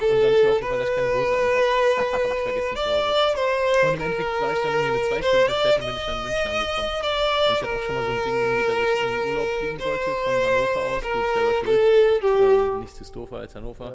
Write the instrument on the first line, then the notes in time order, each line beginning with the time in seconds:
violin
0.00 A4
0.61 B4
2.75 D5
3.35 C5
3.99 A#4
5.21 C5
5.47 D5
5.81 D#5
7.02 D5
7.62 A#4
9.79 C5
11.02 A#4
11.65 A4
12.21 G4